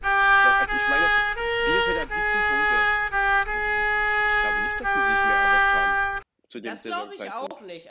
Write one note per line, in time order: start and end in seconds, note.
0.02 0.67 G4
0.67 1.35 G#4
1.35 2.04 A#4
2.10 3.11 G#4
3.11 3.45 G4
3.45 4.82 G#4
4.82 6.20 G4